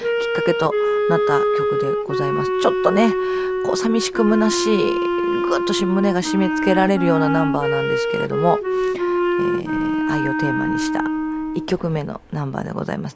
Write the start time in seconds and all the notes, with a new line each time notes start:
0.00 A#4
0.68 G#4
2.06 F#4
4.13 F4
6.20 D#4
6.91 C#4
7.59 A#4
8.29 G#4
8.61 F#4
8.96 F4
9.62 D#4